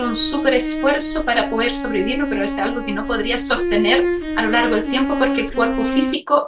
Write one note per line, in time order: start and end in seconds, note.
0.00 1.29 D#4
1.33 3.57 C#4
3.57 4.21 F4
4.21 4.84 D#4
4.84 5.49 C#4
5.54 6.14 C4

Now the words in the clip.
un súper esfuerzo para poder sobrevivir, pero es algo que no podría sostener a lo largo del tiempo porque el cuerpo físico